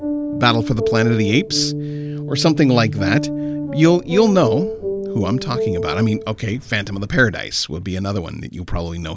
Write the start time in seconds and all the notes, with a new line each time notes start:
0.00 D4
0.77 A3
1.48 D3
2.98 D4
3.66 C#4
4.09 B3
4.41 A3
4.81 G3
5.52 A3